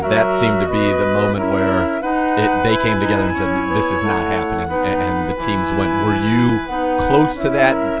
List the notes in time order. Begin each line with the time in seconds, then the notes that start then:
0.00 F#3 F#4 A#4 E5
0.65 B3 B4 D#5
1.34 C#4 E4 A#4 E5
2.01 D#4 B4 F#5
2.66 E4 G#5
2.99 D#4
3.33 C#4 C#5
3.67 B3
4.01 A3 F#5
4.67 B3 D#4 B4
5.37 E3 E4 G#5
6.66 B3 D#4 F#5
7.33 C#4 E4 E5
7.68 A#4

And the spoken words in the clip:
That seemed to be the moment where it they came together and said, "This is not happening," and the teams went. Were you close to that?